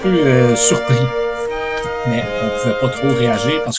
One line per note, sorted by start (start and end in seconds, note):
0.00 1.47 A#3
0.00 2.20 A#4
0.00 1.46 D5
0.00 1.48 F5
1.47 2.20 D#4
1.47 2.96 D#5
1.47 1.84 G5
1.84 3.67 F5
2.22 2.95 G#3
2.22 2.96 C5
2.95 3.67 A#3
2.95 3.67 A#4
2.95 3.67 D5